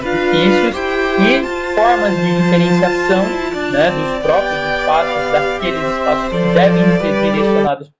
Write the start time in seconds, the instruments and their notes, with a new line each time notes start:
0.00 cello D4, viola F4, violin B4 F5
0.72 cello E4, viola G4, violin C5 G5
1.39 viola F4, cello F4, violin A5
2.14 cello F3
2.82 cello F4
3.19 cello E4
3.52 cello D4, violin D5
3.87 cello C4
4.21 cello B3, viola G4, violin G5
4.92 violin F5
5.59 cello C4, violin C5 E5
6.30 cello F3, viola A4, violin D5
6.98 cello G3, viola G4, violin B4
7.34 violin A4